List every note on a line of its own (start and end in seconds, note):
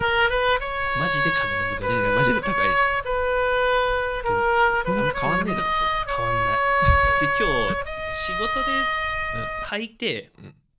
0.00 0.29 A#4
0.29 0.59 B4
0.60 1.81 C#5
1.81 2.42 B4
2.42 3.02 C#5
3.04 4.23 B4
4.23 4.84 A#4
4.84 5.13 B4
5.13 5.44 C#5
5.47 6.06 D#5
6.06 7.85 C#5
7.85 9.67 D#5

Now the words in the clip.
マジで金の無駄遣い、うんマジで高いね。本当にあんま変わんねえだろ、それ。変わんないで今日仕事でうん。履いてうん。